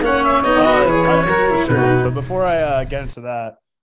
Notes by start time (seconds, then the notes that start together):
0.00 A#3 C#4 C#5 F#5
0.24 E5
0.42 B3 D#4 D#5
0.62 F#4 B4
0.84 E3 G#4 C#5
1.07 C#4
1.25 F#3 F#4 A#4
1.49 E4
1.66 B2 D#4 F#4 B4